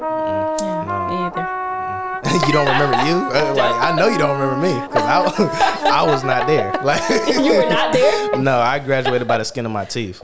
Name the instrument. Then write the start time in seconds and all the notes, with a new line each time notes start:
trombone
0.00 D#4
0.86 F4
1.34 F#4
2.23 F4
2.66 F#4
3.35 D#4
3.58 F4
4.01 C#4
4.91 D4
5.35 E4
5.79 D4
6.03 E4
6.22 F#4
6.88 E4
7.35 D#4
7.42 C#4
7.56 D#4
8.00 G#4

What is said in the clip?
Yeah, No. me either. you don't remember you? Uh, Like I know you don't remember me because I I was not there. Like You were not there? no, I graduated by the skin of my teeth.